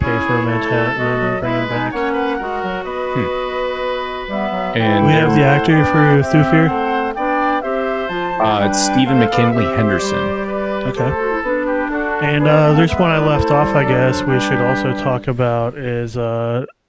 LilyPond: <<
  \new Staff \with { instrumentName = "flute" } { \time 4/4 \tempo 4 = 126 cis''2 dis''4 e''8 gis''8 | fis''2 dis''2~ | dis''4 e''4 g''4 fis''4 | g''4 e''4 fis''4 g''4 |
e''4 a''4 g''4 f''4 | e''4 d''2 c''4 | b'4 a'4 d''8 e''16 f''16 e''8 d''8 | c''4 d''8 c''8 b'2 | }
  \new Staff \with { instrumentName = "oboe" } { \time 4/4 gis'4 a'2 b'4 | cis''8 b'8 ais'4 b'2~ | b'2. c''4 | d''4 g'4 c''4 d''4 |
c''2 b'4 c''8 d''8 | e''8 c''4. b'4 a'4~ | a'8 g'8 fis'4 gis'8 a'8 b'4 | a'2 g'2 | }
  \new Staff \with { instrumentName = "clarinet" } { \time 4/4 e'2 fis'4 e'8 dis'8 | cis'4 fis'2.~ | fis'4 b4 e'2 | d'4 c'2 d'4 |
g'4 f'8 e'8 d'4 a'4 | g'2.~ g'8 fis'16 e'16 | d'2~ d'8 c'8 b8 e'8~ | e'4 d'2. | }
  \new Staff \with { instrumentName = "bassoon" } { \time 4/4 cis'8 b8 a4 gis8 fis8 gis4 | ais4 gis8 fis8 b2~ | b4 g8 fis8 e4 a4 | b4 c'4 a4 b4 |
c'4 f4 g4 a8 b8 | c'4 g2 a4 | b4 d'4 b8 a8 gis4 | a8 g8 fis4 g2 | }
>>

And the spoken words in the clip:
pay for a mentat and then bring him back. Hmm. And we have the actor for Thufir. uh, it's Stephen McKinley Henderson. Okay. And uh, there's one I left off. I guess we should also talk about is uh,